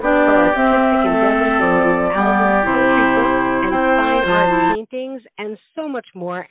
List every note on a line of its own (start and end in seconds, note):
0.00 0.53 B3
0.00 0.54 D4
0.00 1.04 G4
0.00 0.55 D5
0.55 2.13 C4
0.55 1.07 C4
0.55 1.60 E5
1.04 1.60 A3
1.04 2.09 A4
1.60 2.13 F3
1.60 2.65 D5
2.13 2.65 G3
2.13 2.62 B3
2.13 3.71 G4
2.62 3.70 C3
2.62 4.20 E4
2.62 3.71 C5
3.70 4.23 C4
3.70 4.75 C5
3.70 4.23 G5
4.23 4.75 F3
4.23 4.48 F4
4.23 4.75 A5
4.48 4.74 E4